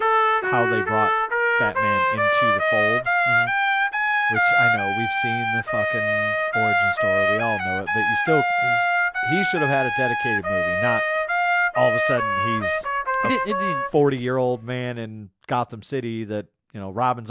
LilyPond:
\new Staff \with { instrumentName = "trumpet" } { \time 4/4 \tempo 4 = 138 a'4 fis'4 a'4 ais'4 | c''4 d''4 dis''4 f''4 | g''4 gis''4 f''4 g''4~ | g''4 dis''2 f''4 |
dis''4 gis''8 fis''8 gis''4 f''4~ | f''4 fis''4 gis''2 | dis''2 f''4 dis''4 | cis''4 dis''8 cis''8 c''4 cis''4 | }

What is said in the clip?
how they brought Batman into the fold, Mm-hmm. which I know we've seen the fucking origin story. We all know it, but you still he's he should have had a dedicated movie, not all of a sudden he's a did, it, did, forty year old man in Gotham City that you know Robin's